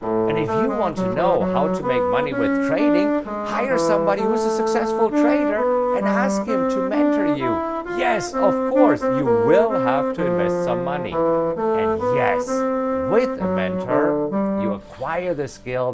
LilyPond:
\new Staff \with { instrumentName = "bassoon" } { \time 4/4 \tempo 4 = 130 a,4 a8 gis8 fis8 f8 fis4 | b4 cis'4 d'4 gis4 | e4 a2 d'4 | b4 g4 c'4 d'4 |
e'4 f'4 c'4 d'8 c'8 | ais4 c'4 f2 | e4 a4 b4 c'4~ | c'4 fis4 d4 g4 | }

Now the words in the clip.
And if you want to know how to make money with trading, hire somebody who's a successful trader and ask him to mentor you. Yes, of course, you will have to invest some money. And yes, with a mentor, you acquire the skill